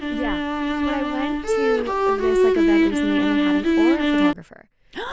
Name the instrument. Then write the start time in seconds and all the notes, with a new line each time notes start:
viola
0.00 D4
1.44 A4
1.86 G4
2.19 F#4
2.55 E4
2.90 D4
3.63 E4
3.98 D4